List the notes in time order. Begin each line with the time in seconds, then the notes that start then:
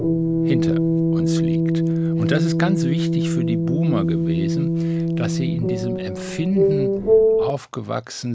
0.00 E3
5.61 F#3
6.54 G3
7.05 A3